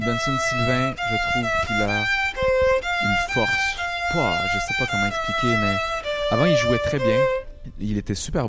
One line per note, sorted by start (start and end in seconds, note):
0.00 0.92 E5
0.97 1.42 F5
1.42 1.66 E5
1.66 1.87 F5
1.87 2.33 G5
2.35 2.82 C5
2.82 3.28 F5
3.28 3.74 G5
3.77 4.67 F5
4.67 4.88 G5
4.88 5.10 F5
5.10 6.03 E5
6.03 6.96 D5
6.98 7.44 C5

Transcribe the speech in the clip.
Benson Sylvain, je trouve qu'il a une force, pas, je sais pas comment expliquer, mais avant il jouait très bien, il était super